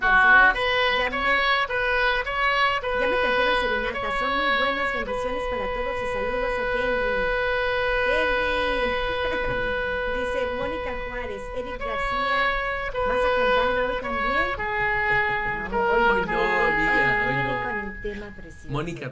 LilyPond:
\new Staff \with { instrumentName = "oboe" } { \time 4/4 \tempo 4 = 107 fis'4 b'4 cis''4 b'4 | cis''4 b'2 cis''4~ | cis''4 b'2.~ | b'1~ |
b'1~ | b'4 cis''2 b'4~ | b'4 cis''4 gis'2 | ais'4 gis'2. | }